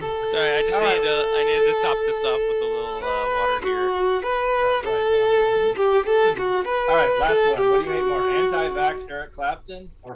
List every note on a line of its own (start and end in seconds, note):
0.00 3.01 A4
3.01 3.62 B4
3.63 4.22 F#4
4.22 4.83 B4
4.84 5.75 A4
5.76 6.06 G4
6.06 6.36 A4
6.38 6.64 F#4
6.64 7.25 B4
7.27 7.57 A4
7.57 7.86 G4
7.86 9.07 F#4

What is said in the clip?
Sorry, I just All right. needed to I needed to top this off with a little uh, water here. Right, right, water. All right, last one. What do you hate more? Anti-vax Eric Clapton or